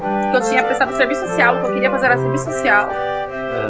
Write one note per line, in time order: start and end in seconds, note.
0.00 0.40 G3
0.00 0.39 D4
0.00 0.42 B4
0.00 0.38 G5
0.38 0.60 A3
0.38 0.80 A4
0.38 0.61 C5
0.38 0.79 F5
0.61 0.83 B3
0.61 0.81 D5
0.84 1.25 C4
0.84 1.26 G4
0.84 1.22 E5
0.84 1.04 E5
1.04 1.65 C5
1.22 1.62 F3
1.22 1.65 A4
1.22 2.04 D5
1.62 2.03 G3
1.62 1.85 G4
1.62 2.05 B4
1.85 2.05 F4
2.05 2.46 C3
2.05 2.46 E4
2.05 2.46 G4
2.05 2.44 C5
2.44 2.90 C4
2.44 3.68 G4
2.44 2.87 C5
2.44 2.86 E5
2.86 3.28 B3
2.86 3.28 D5
2.86 3.27 G5
3.28 3.49 C4
3.28 3.68 C5
3.28 3.68 E5
3.49 3.68 B3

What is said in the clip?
porque eu tinha pensado no serviço social, o que eu queria fazer era serviço social. Uhum.